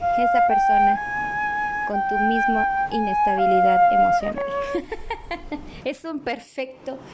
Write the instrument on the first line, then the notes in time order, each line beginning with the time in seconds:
flute
0.00 F5
0.48 G5
0.93 G#5
1.92 G5
2.90 G#5
3.38 F5
4.20 D#5
4.34 C#5